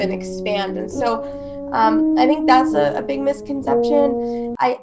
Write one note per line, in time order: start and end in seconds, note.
0.00 0.91 F#3
0.94 1.82 C#4
1.82 2.71 D#4
2.71 3.62 G#3
3.66 4.55 A#3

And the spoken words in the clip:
and expand. And so um, I think that's a, a big misconception. I,